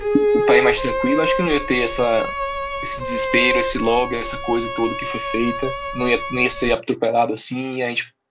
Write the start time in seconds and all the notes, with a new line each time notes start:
0.00 G#4
0.76 C5
1.48 C#5
2.99 C5
3.74 C#5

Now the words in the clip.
o país mais tranquilo, acho que não ia ter essa, esse desespero, esse log, essa coisa toda que foi feita. Não ia, não ia ser atropelado assim, a gente